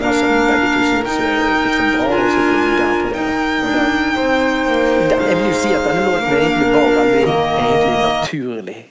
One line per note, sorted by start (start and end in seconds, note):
0.00 1.04 A#3
0.00 1.04 D4
0.00 4.14 A#4
0.00 1.03 F5
1.04 2.08 D#4
1.04 2.05 D#4
1.04 2.08 G5
2.05 3.09 D4
2.05 3.12 F4
2.05 3.13 G#5
3.12 6.22 D#4
3.12 3.63 D#4
3.12 5.18 G5
3.63 4.15 D4
4.15 4.66 C4
4.15 6.21 C5
4.66 5.18 A#3
5.18 6.19 G#3
5.18 7.25 F5
6.19 7.22 A#3
6.19 7.24 D4
6.19 8.27 A#4
7.24 8.27 D#3
7.24 8.27 A#3
7.24 8.27 D#5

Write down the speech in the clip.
da som begge to synes er liksom bra, og så gå videre på det. da. Og det, jeg vil jo si at denne låten egentlig var veldig egentlig naturlig